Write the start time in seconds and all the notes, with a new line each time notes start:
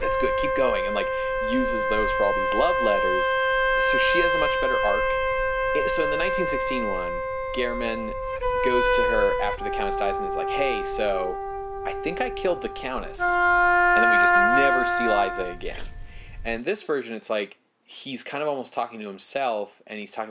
0.00 C5
8.41 B4
9.57 G4
13.17 F4